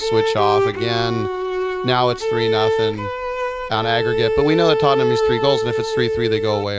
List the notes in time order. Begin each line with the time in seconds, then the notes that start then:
0.00 A4
0.37 G4
0.75 F#4
2.20 A4
2.97 B4
3.70 A4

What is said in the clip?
switch off again. Now it's three nothing on aggregate, but we know that Tottenham needs three goals, and if it's three three, they go away